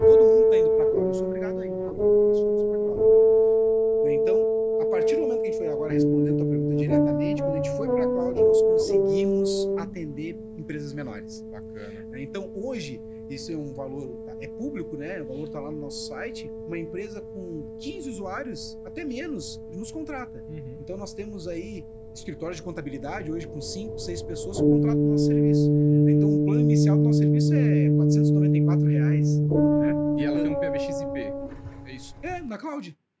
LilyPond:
\new Staff \with { instrumentName = "tuba" } { \time 4/4 \tempo 4 = 61 a4 fis4 gis4 a4~ | a2 d4 d'8 cis'8 | b8 a8 g4 a2~ | a1~ |
a1~ | a1~ | a4 d2.~ | d2 d'4 cis'4 | }